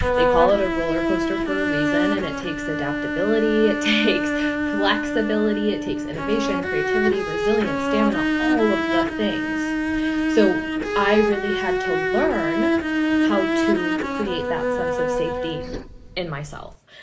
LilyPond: \new Staff \with { instrumentName = "cello" } { \time 4/4 \tempo 4 = 122 b4 e'2 d'4~ | d'8 cis'8 d'2.~ | d'1~ | d'8 cis'4 fis'4 gis'4 cis'8~ |
cis'8 dis'4 e'4 dis'4.~ | dis'2 gis'4 fis'4~ | fis'4 e'4 dis'4 e'4 | dis'8 cis'8 b2. | }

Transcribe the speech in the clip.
they call it a roller coaster for a reason and it takes adaptability it takes flexibility it takes innovation creativity resilience stamina all of the things. So i really had to learn how to create that sense of safety in myself.